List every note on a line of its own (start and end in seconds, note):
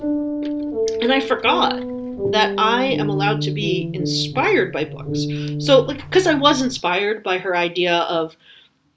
0.00 0.72 D4
0.72 1.44 A3
1.44 2.17 B3
2.17 2.89 G3
2.89 3.60 D3
3.60 3.96 E3
3.96 4.31 D3
4.31 5.04 C#3
5.08 5.80 D3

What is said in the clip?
And I forgot that I am allowed to be inspired by books. So like cuz I was inspired by her idea of